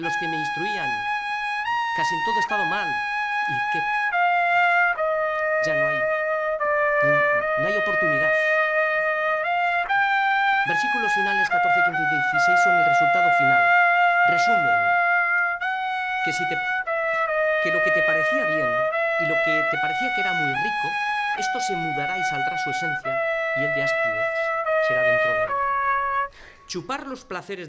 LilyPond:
\new Staff \with { instrumentName = "trumpet" } { \time 4/4 \tempo 4 = 73 gis''2 ais''4 gis''4~ | gis''4 f''4 dis''2 | d''4 dis''2~ dis''8 f''8 | g''4 gis''4 f''8 fis''8 f''4~ |
f''2. fis''4~ | fis''8 e''8 dis''2 e''4 | fis''4 gis''4 fis''2 | e''2 dis''4 cis''4 | }